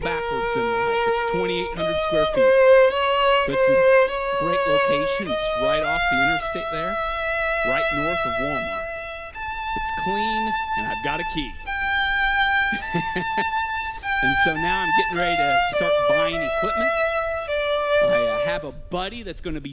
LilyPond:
\new Staff \with { instrumentName = "violin" } { \time 4/4 \tempo 4 = 103 ais'2. dis''4 | c''4 cis''4 c''4 cis''4~ | cis''4 dis''4 f''4 e''4~ | e''1 |
a''1 | g''2 a''2 | g''4 a''4 f''4 d''4 | e''2 d''2 | }